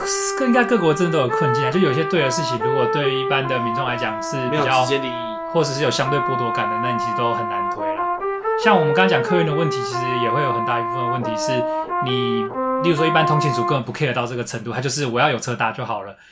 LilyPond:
\new Staff \with { instrumentName = "trombone" } { \time 4/4 \tempo 4 = 139 g'2. a'4 | g'4 e'4 a'4 g'4 | f'4 e'2.~ | e'2 f'2~ |
f'2 dis'8 f'8 g'8 a'8 | ais'4. gis'8 g'4 f'4~ | f'2 dis'4. f'8 | g'4 c'4 f'2 | }